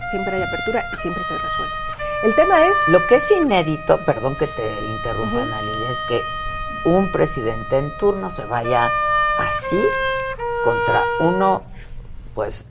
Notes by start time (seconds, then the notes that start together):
0.00 F5
0.97 D#5
1.98 D5
3.47 D#5
8.63 D5
9.61 C5
10.38 A#4